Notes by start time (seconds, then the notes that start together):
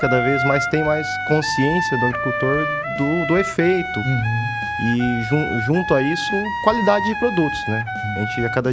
0.00 F5
0.72 F#5
1.41 A5
2.12 D5
2.83 E5
3.59 F#5
4.23 G#5
4.99 F#5
5.73 G#5
6.44 A#5
7.12 G#5
7.86 F#5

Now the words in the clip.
cada vez mais tem mais consciência do agricultor do, do efeito. Uhum. E jun, junto a isso, qualidade de produtos, né? Uhum. A, gente, a cada